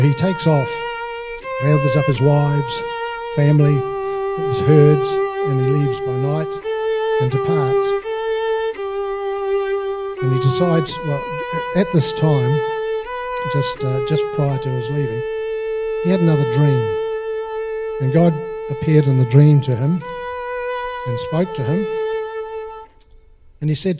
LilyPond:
\new Staff \with { instrumentName = "violin" } { \time 4/4 \tempo 4 = 84 ais'2 c''4 ais'4~ | ais'4 g'2.~ | g'4~ g'16 a'4 g'4 a'8.~ | a'16 g'2 fis'4 b'8.~ |
b'8. a'4. b'4 gis'8.~ | gis'16 a'2.~ a'8.~ | a'1 | b'2 a'2 | }